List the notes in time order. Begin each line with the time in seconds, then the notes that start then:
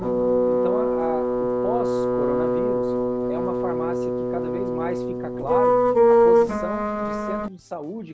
0.00 B2
5.45 B3
5.93 A#3
6.48 G#3